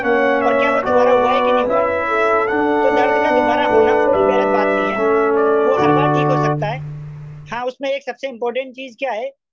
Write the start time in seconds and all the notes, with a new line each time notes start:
0.00 A#3 C#4 C#5 F#5
0.41 E5
0.82 B3 F#4 B4 D5
1.65 C#4 E4 E5
2.07 A4
2.47 D4 F#5
2.88 C#4
3.29 B3 B4
3.71 A3
4.12 G3 E5
4.95 A3 C#4 A4
5.35 D5
5.76 D3 F#4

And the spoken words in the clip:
और क्या वो दोबारा हुआ है कि नहीं हुआ है? तो दर्द का दोबारा होना कोई गलत बात नहीं है। वो हर बार ठीक हो सकता है। हाँ उसमें एक सबसे इम्पोर्टेंट चीज़ क्या है